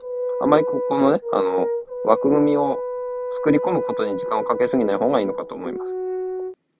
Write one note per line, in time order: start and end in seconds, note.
0.00 1.22 B4
1.22 1.84 A#4
1.87 5.61 B4
5.61 6.54 F#4